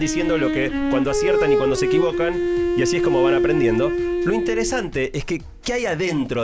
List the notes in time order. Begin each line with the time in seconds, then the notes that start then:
0.00 D#4
0.70 C#4
1.07 G#4
1.74 F#4
2.10 F4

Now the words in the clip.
diciendo lo que cuando aciertan y cuando se equivocan. Y así es como van aprendiendo. Lo interesante es que ¿qué hay adentro